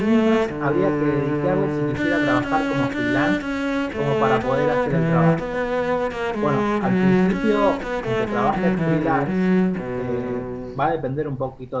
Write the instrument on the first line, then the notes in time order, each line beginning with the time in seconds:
cello
0.00 A3
0.49 D3
1.96 D4
2.43 C#4
2.93 D4
3.41 C#4
3.93 A3
4.41 B3
4.91 E3
5.38 B3
6.11 A#3
6.34 G#3
6.82 F#3
7.32 C#4
7.82 B3
8.03 A3
8.27 G#3
8.55 F#3
8.77 E3
9.01 C#3
9.27 F#3
9.78 B2